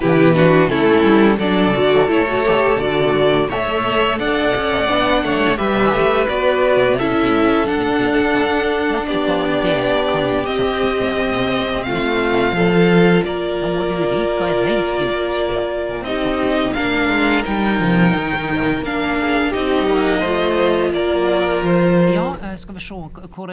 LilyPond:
<<
  \new Staff \with { instrumentName = "violin" } { \time 4/4 \tempo 4 = 86 b'4 a'4 d''4 cis''4 | d''4 e''4 fis''2 | e''4 d''4 e''4 fis''4~ | fis''4 d''2 dis''4~ |
dis''4 f''2 d''4~ | d''2. dis''4 | f''4 g''2 f''4 | dis''2 d''4 c''4 | }
  \new Staff \with { instrumentName = "violin" } { \time 4/4 g'8 fis'8 e'4 a'2~ | a'4 cis''4 d''4. cis''8 | b'2 a'2~ | a'4 g'2.~ |
g'4 f'4 a'4 ais'4~ | ais'2. g'4 | ais'2.~ ais'8 gis'8 | g'4 c''4 ais'2 | }
  \new Staff \with { instrumentName = "viola" } { \time 4/4 e'8 d'8 cis'4 d'8 fis'8 e'16 fis'16 g'8 | fis'4 a'2 d'4 | g'4 fis'4 e'4 d'4~ | d'2. c'4~ |
c'2 f'2~ | f'2. dis'4 | d'4 dis'2 d'4 | dis'4 f'2. | }
  \new Staff \with { instrumentName = "cello" } { \time 4/4 e4 a8 g8 fis8 d8 a4 | d4 a4 d'8 cis'8 b8 a8 | g8 a8 b4 cis'4 d'4~ | d'4 b2 c'4~ |
c'4 a4 f4 ais4~ | ais2. c'4 | ais8 gis8 g8 f8 dis4 ais4 | c'8 ais8 a4 ais4 f4 | }
>>